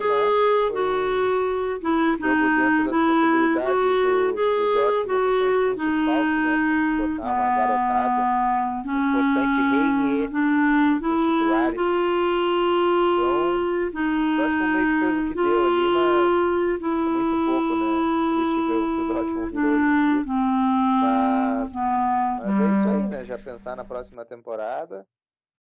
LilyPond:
\new Staff \with { instrumentName = "clarinet" } { \time 4/4 \tempo 4 = 83 gis'4 fis'4. e'8 dis'4 | e'4 fis'4 gis'4 fis'4 | dis'2 b2~ | b16 cis'2 d'4 e'8.~ |
e'16 f'2. dis'8.~ | dis'4~ dis'16 f'2 e'8.~ | e'2. d'4 | c'2 b4 g4 | }